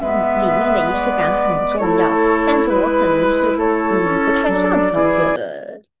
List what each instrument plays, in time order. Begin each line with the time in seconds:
0.00 bassoon G#3, clarinet B3, oboe B4, flute E5
0.92 flute D5
1.78 bassoon A3, clarinet E4, oboe A4, flute C#5
2.68 bassoon G#3, oboe B4, flute B4
3.56 bassoon A3, oboe A4, flute C#5
4.03 bassoon C#4
4.47 bassoon F#3, clarinet D4, flute D5
4.91 bassoon E3, clarinet E4, oboe G#4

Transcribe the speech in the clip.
里面的仪式感很重要，但是我可能是嗯不太擅长做的。